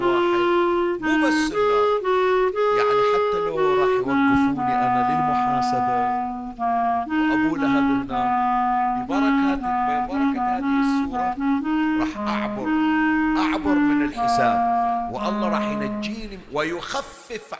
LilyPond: \new Staff \with { instrumentName = "clarinet" } { \time 4/4 \tempo 4 = 119 f'2 dis'4 gis'4 | fis'4 gis'2 fis'4 | cis'4 b2.~ | b4 ais4 dis'4 cis'4 |
b2 cis'4 b4 | cis'8 b8 cis'4 b8 cis'8 dis'4 | gis4 dis'2 d'4 | ais2 gis2 | }